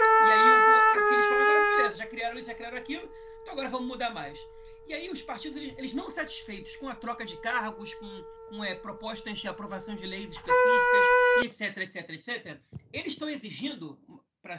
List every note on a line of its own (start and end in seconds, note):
0.00 0.95 A4
0.95 1.90 G#4
1.90 10.48 A4
10.48 11.42 B4